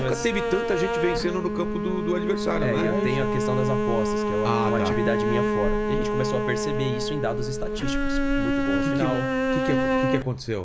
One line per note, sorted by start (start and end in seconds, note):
0.00 1.20 A#3
1.20 7.80 G#3
7.82 9.01 C#4
9.01 10.21 C4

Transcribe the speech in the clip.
Nunca essa- teve tanta gente vencendo no campo do, do adversário, É, né? eu tenho a questão das apostas, que é uma, Ah, uma tá. atividade minha fora. E a gente começou a perceber isso em dados estatísticos. Muito gol no que final. que, que, que, que, que aconteceu?